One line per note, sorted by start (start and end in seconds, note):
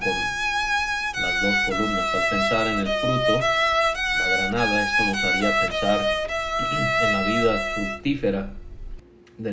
0.00 1.13 G#5
1.13 1.70 F#5
1.70 2.84 E5
2.85 3.41 D#5
3.41 3.94 E5
3.94 4.51 F#5
4.57 5.13 G#5
5.13 5.41 F#5
5.41 5.70 E5
5.70 6.27 D#5
6.28 7.99 E5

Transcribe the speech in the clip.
con las dos columnas. Al pensar en el fruto, la granada, esto nos haría pensar en la vida fructífera de